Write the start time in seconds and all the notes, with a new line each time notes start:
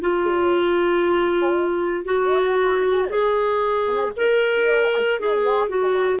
0.00 F4
2.05 F#4
3.08 G#4
4.16 A#4
5.19 G#4
5.68 F#4